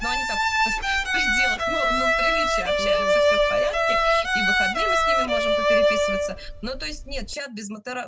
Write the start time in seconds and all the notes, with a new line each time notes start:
0.00 A5
0.82 G5
1.05 F#5
1.59 E5
2.66 D5
3.73 E5
4.24 F#5
4.74 E5
5.28 D5